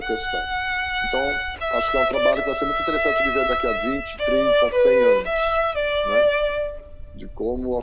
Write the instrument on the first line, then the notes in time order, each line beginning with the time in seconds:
violin
0.00 F#5
1.60 E5
2.13 D5
2.35 E5
4.19 D5
4.71 B4
5.25 E5
5.75 D5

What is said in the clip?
questão. Então, acho que é um trabalho que vai ser muito interessante de ver daqui a 20, 30, 100 anos. Né? de como a